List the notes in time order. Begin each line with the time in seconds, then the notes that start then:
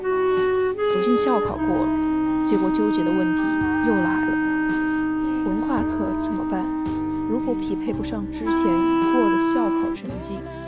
0.00 F#4
0.74 G#4
1.54 D#4
8.43 E4